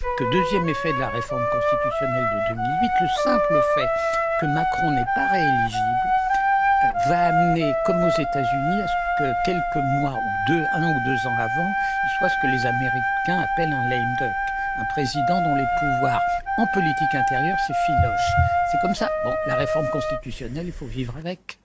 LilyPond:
\new Staff \with { instrumentName = "flute" } { \time 4/4 \tempo 4 = 95 b'4 cis''4 d''4 e''4 | fis''4 d''4 e''4 fis''4 | g''4 fis''4 g''4 f''4 | e''4 f''2. |
g''1~ | g''1 | f''2 g''2 | f''2 dis''2 | }